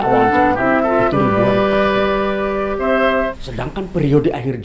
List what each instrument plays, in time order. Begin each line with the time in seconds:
0.00 bassoon A3, clarinet C4, oboe A4, flute F#5
0.27 bassoon B3, clarinet D4
0.54 bassoon C4, clarinet E4, oboe G4, flute E5
0.82 clarinet F4, oboe A4
1.11 bassoon G3, clarinet G4, oboe B4, flute D5
2.77 bassoon C4, oboe C5, flute E5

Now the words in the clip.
awal zaman itu ribuan tahun. Sedangkan periode akhir